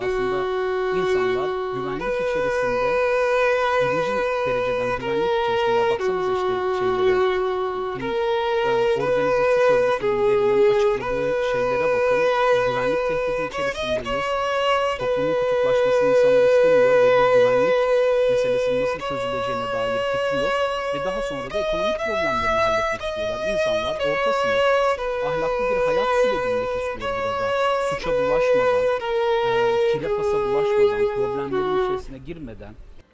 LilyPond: \new Staff \with { instrumentName = "violin" } { \time 4/4 \tempo 4 = 60 fis'2 b'2~ | b'4 ais'4 fis'2 | ais'4 b'4 gis'4 b'4~ | b'4. cis''16 dis''16 cis''4 b'4~ |
b'2. cis''4~ | cis''4. dis''8 e''4 dis''4 | cis''4 b'2 cis''4 | b'4 ais'4 gis'4. fis'8 | }